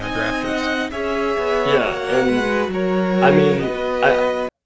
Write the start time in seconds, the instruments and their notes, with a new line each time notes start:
0.00 cello C4, viola D#4, violin D#5 G#5
0.45 violin F#5
0.90 cello C#4, viola G#4, violin C#5 E5
1.37 cello B3
1.80 cello A#3, viola F#4, violin F#5
2.25 cello G#3, violin B4
2.68 cello F#3, violin A#4 C#5
3.59 cello B3, violin B4 D#5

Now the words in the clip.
on drafters. Yeah. And I mean, I